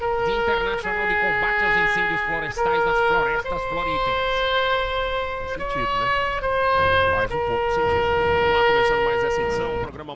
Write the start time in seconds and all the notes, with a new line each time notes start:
0.00 A#4
0.83 G#4
2.56 A#4
3.44 C5
5.58 C#5
6.41 C5
7.29 A#4